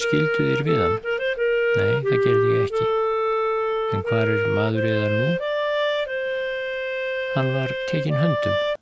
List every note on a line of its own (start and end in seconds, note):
0.00 0.65 A#4
0.65 0.99 A4
1.03 1.18 A#4
1.18 1.35 C5
1.36 2.02 A#4
2.02 2.69 G4
2.69 4.03 A4
4.03 4.70 A#4
4.74 5.39 C5
5.39 6.06 D5
6.06 8.08 C5
8.08 8.75 D5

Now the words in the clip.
skildu þér við hann? Nei, það gerði ég ekki. En hvar er maðuriðar nú? Hann var tekin höndum.